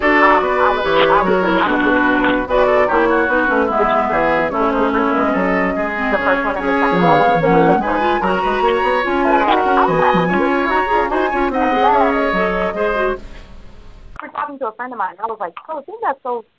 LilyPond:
<<
  \new Staff \with { instrumentName = "flute" } { \time 4/4 \tempo 4 = 146 d''2 cis''2 | b'2 d''4 cis''4 | b'4 e''2 cis''8 c''8 | cis''8 dis''2~ dis''8 cis''4 |
gis''4 f''4 fis''4 gis''4 | ais''2 gis''4 fis''4 | gis''2 ais''4 gis''4 | fis''4 e''8 dis''2~ dis''8 | }
  \new Staff \with { instrumentName = "oboe" } { \time 4/4 a'4 b'2 ais'4 | fis'2 b'8 a'8 g'8 fis'8~ | fis'4 e'4 gis'4 e'8 dis'8 | e'4 a'4 gis'2 |
cis''2. b'4 | ais'8 b'8 cis''4. b'8 ais'4 | dis''4 cis''2 c''8 cis''8 | dis''4 cis''2 c''4 | }
  \new Staff \with { instrumentName = "clarinet" } { \time 4/4 fis'2 g'4 fis'8 e'8 | d'2 fis'4 e'4 | dis'8 cis'8 b2 cis'4~ | cis'2~ cis'8 c'8 cis'4 |
gis'2 cis'4 dis'8 f'8 | fis'2 f'4 fis'4~ | fis'4 f'4 fis'8 gis'8 fis'8 f'8 | dis'8 gis'4. a'4 gis'8 fis'8 | }
  \new Staff \with { instrumentName = "bassoon" } { \time 4/4 d'4 b4 e4 fis4 | b,2 b4 ais4 | b8 a8 gis4 e4 a4~ | a8 gis8 fis4 gis4 cis4 |
cis'4 b4 ais4 gis4 | fis8 gis8 ais8 b8 cis'4 dis'8 cis'8 | b4 cis'4 fis'8 f'8 dis'8 cis'8 | c'4 cis'4 fis4 gis4 | }
>>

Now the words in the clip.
Um, I was I was a, I'm a big fan of um the Jeepers the Jeepers Creepers movie, the first one and the 2nd one, mm-hmm. well, the first one. And I was like, oh, this is a really cool movie. And then, for talking to a friend of mine, I was like, oh, the thing that's so